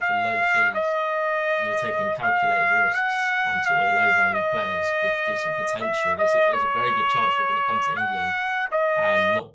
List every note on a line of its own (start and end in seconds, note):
0.00 0.72 F5
0.74 2.19 D#5
2.21 2.93 F5
2.93 3.65 F#5
3.65 4.33 F5
4.33 5.78 D#5
5.80 6.16 E5
6.18 6.53 D#5
6.53 7.96 C#5
7.96 8.68 F#5
8.71 9.39 D#5